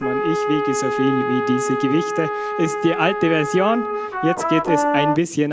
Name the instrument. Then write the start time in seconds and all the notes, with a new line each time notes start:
trombone
0.01 G#4
4.11 F#4
4.39 E4
4.67 D4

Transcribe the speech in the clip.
man, ich wiege so viel wie diese Gewichte. Ist die alte Version. Jetzt geht es ein bisschen